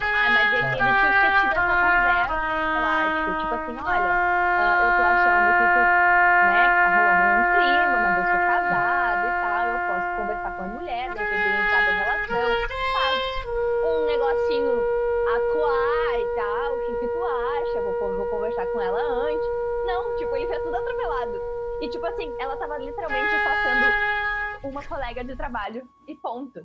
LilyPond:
\new Staff \with { instrumentName = "oboe" } { \time 4/4 \tempo 4 = 78 gis'4 g'4 f'4 dis'4~ | dis'4 f'2.~ | f'1~ | f'2~ f'8 gis'4. |
ais'8 c''4 ais'2~ ais'8~ | ais'1~ | ais'1~ | ais'2 gis'2 | }